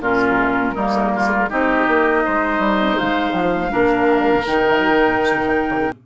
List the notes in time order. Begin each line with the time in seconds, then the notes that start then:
0.00 A#2 C#4 F4 A#4
0.74 G3 A#3 D#4
1.15 F4
1.49 C4 D#4 G4 D#5
1.87 A#3
2.25 G#3 C5
2.58 G3
2.97 G#3 F5
3.32 F3
3.69 A#3 D4 A#4
4.46 D#3 D#4 G5